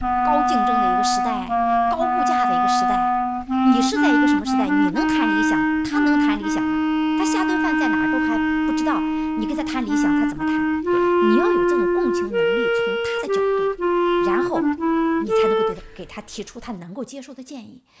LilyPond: \new Staff \with { instrumentName = "clarinet" } { \time 4/4 \tempo 4 = 122 b2. ais4 | b2. c'4 | d'4 c'8 d'8 dis'2 | d'4 dis'2.~ |
dis'1 | d'4 dis'4 f'2~ | f'4 ais'2 g'4 | f'4. e'16 d'16 e'4 a'4 | }